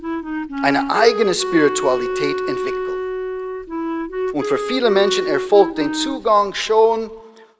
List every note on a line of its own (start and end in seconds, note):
0.00 0.22 E4
0.22 0.45 D#4
0.48 0.91 C#4
0.91 1.36 G#4
1.36 3.65 F#4
3.67 4.09 E4
4.09 4.32 F#4
4.37 4.80 G#4
4.80 5.49 F#4
5.49 5.72 E4
5.72 6.17 D#4